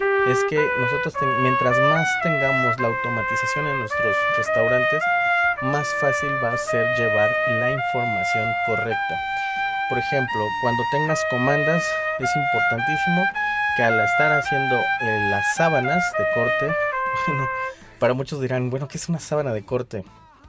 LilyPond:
\new Staff \with { instrumentName = "trumpet" } { \time 4/4 \tempo 4 = 108 g'4 b'4 cis''4 d''8 fis''8 | e''4 c''2 d''4 | dis''4 f''4 d''2 | dis''2 f''2 |
g''2~ g''8 ais''4. | dis''2 f''4 g''4 | gis''4 f''4 g''4 gis''4 | g''8 f''8 dis''4 d''8 c''4. | }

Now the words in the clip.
es que nosotros, mientras más tengamos la automatización en nuestros restaurantes, más fácil va a ser llevar la información correcta. Por ejemplo, cuando tengas comandas, es importantísimo que al estar haciendo eh, las sábanas de corte, bueno, para muchos dirán, bueno, ¿qué es una sábana de corte?